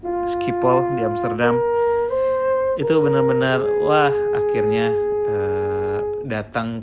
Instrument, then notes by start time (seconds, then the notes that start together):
horn
0.03 F4
1.40 A#4
2.09 C5
2.80 A#4
3.49 G#4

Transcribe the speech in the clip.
Schiphol di Amsterdam. Itu benar-benar wah akhirnya uh, datang